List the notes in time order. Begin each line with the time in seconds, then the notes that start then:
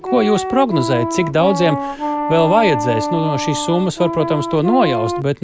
0.00 F#4
0.66 E4
1.33 C#4
1.96 D4
3.93 E4
4.59 F4